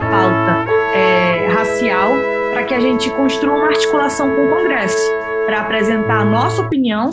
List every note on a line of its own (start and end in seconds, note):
0.00 0.67 A2
0.00 0.66 C#4
0.00 0.67 E4
0.00 0.66 A4
0.66 1.34 A3
0.66 6.72 E4
0.66 1.34 A4
0.66 1.32 C#5
1.32 2.70 G#3
1.32 2.71 B4
1.32 2.67 E5
2.67 6.04 A3
2.67 6.72 A4
2.67 6.72 C#5
6.04 6.71 A2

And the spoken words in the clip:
pauta é, racial, para que a gente construa uma articulação com o Congresso, para apresentar a nossa opinião